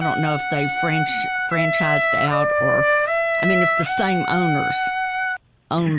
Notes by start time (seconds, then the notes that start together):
0.00 F#5
1.50 E5
2.30 D5
3.07 E5
3.85 F#5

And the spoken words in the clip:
don't know if they franch, franchised out or I mean if the same owners own